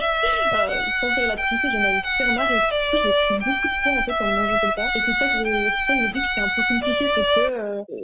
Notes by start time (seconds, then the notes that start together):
0.00 E5
0.68 F#5
1.37 G5
2.03 F#5
2.37 E5
2.71 D5
3.40 G5
4.08 E5
4.76 F#5
5.44 G5
6.14 F#5
6.81 D5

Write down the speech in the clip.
euh, sans faire la princesse, j'en avais super marre et surtout, j'ai pris beaucoup de poids en fait en mangeant comme ça. Et c'est ça que c'est pour ça que dit que c'était un peu compliqué, c'est que euh,